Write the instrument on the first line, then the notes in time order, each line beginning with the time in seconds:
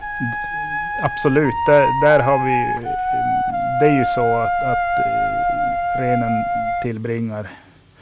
flute
0.00 G#5
1.42 A#5
2.08 G#5
2.83 F#5
3.51 F5